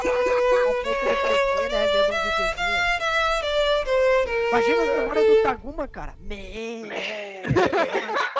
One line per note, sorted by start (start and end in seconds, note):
0.00 0.83 B4
0.83 1.69 C#5
1.69 2.11 D5
2.11 2.54 E5
2.57 2.99 F5
2.99 3.42 E5
3.42 3.85 D5
3.85 4.25 C5
4.25 5.11 A#4
5.13 5.56 A4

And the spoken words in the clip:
frente, na frente do PC, né? Vendo um videozinho. Imagina as É. memórias do Taguma, cara. Me...